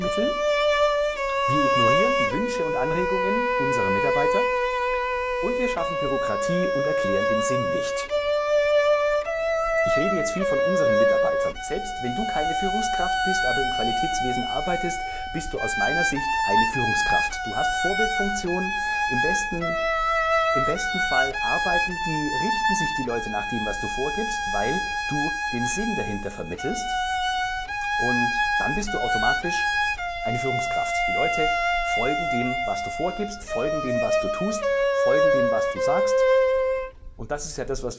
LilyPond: \new Staff \with { instrumentName = "violin" } { \time 4/4 \tempo 4 = 52 d''4 cis''4 b'2~ | b'4 cis''2 d''4 | e''4 cis''4 fis''2~ | fis''4. g''8 a''8 gis''8 fis''4 |
gis''4 e''4 fis''8 gis''8 a''4 | gis''2. fis''4 | gis''4 fis''8 gis''8 f''2~ | f''4 dis''4 cis''4 c''4 | }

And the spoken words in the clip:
Mitteln. Wir ignorieren die Wünsche und Anregungen unserer Mitarbeiter. Und wir schaffen Bürokratie und erklären den Sinn nicht. Ich rede jetzt viel von unseren Mitarbeitern. Selbst wenn du keine Führungskraft bist, aber im Qualitätswesen arbeitest, bist du aus meiner Sicht eine Führungskraft. Du hast Vorbildfunktion. Im besten, im besten Fall arbeiten die, richten sich die Leute nach dem, was du vorgibst, weil du den Sinn dahinter vermittelst. Und dann bist du automatisch eine Führungskraft. Die Leute folgen dem, was du vorgibst, folgen dem, was du tust, folgen dem, was du sagst. Und das ist ja das, was